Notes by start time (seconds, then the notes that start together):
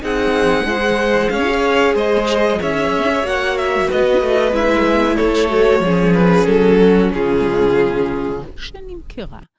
0.00 C4 D#4 G#4 F#5
0.64 G#3 G#4 C5
1.29 C#4 C#5 F5
1.94 G#3 C5 D#5
2.60 C#4 C#5 E5
3.23 A#3 F#4 F#5
3.57 E5
3.87 B4 D#5
3.93 B3
4.21 A3
4.52 G#3 E4 E5
5.15 A3 A4 C#5
5.49 F#4
5.80 F3 C#4 G#4
6.13 B4
6.45 F#3 A4
6.79 F#4
7.12 C#3 F4 G#4